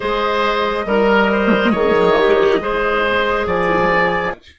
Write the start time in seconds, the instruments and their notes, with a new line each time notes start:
0.00 bassoon G#3, clarinet G#4, oboe C5, flute D#5
0.85 bassoon G3, clarinet A#4, oboe A#4
1.32 oboe C5
1.71 bassoon D#3, clarinet G#4, oboe C#5
2.18 clarinet G4
2.60 bassoon G#3, clarinet G#4, oboe C5
3.46 bassoon F3, oboe D5, flute G#5